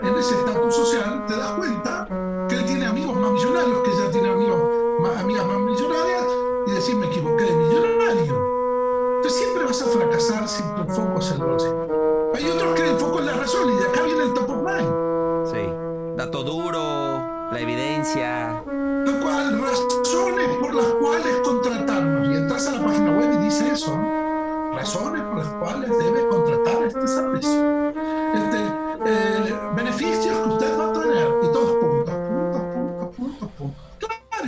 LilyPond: \new Staff \with { instrumentName = "bassoon" } { \time 4/4 \tempo 4 = 58 b8 ais8 gis4 fis4 b4 | ais4 b2 ais4 | b4. ais8 gis8 fis8 e8 dis8 | e4 b4 e2 |
e'4 dis'4 cis'4 b4 | ais8 b8 cis'4 d'4 dis'4 | gis4 ais4 c'8 d'8 dis'4 | a8 gis8 a4 ais4 f4 | }